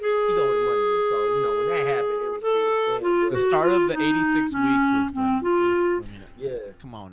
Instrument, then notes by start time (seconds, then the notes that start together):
clarinet
0.00 G#4
2.41 A4
3.01 F4
3.31 F#4
3.60 F4
3.91 D#4
4.49 C#4
5.12 C4
5.41 F4